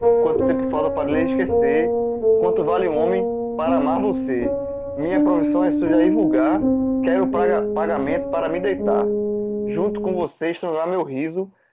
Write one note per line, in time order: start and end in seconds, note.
0.01 0.38 A#3
0.39 0.74 C4
0.74 1.10 C#4
1.11 1.47 C4
1.48 2.20 A#3
2.20 2.93 A3
2.94 3.66 A#3
3.66 4.39 C4
4.41 5.11 C#4
5.11 5.84 D4
5.85 6.59 D#4
6.61 7.31 C4
7.31 8.05 G#3
8.07 8.78 C#4
8.78 10.24 G#3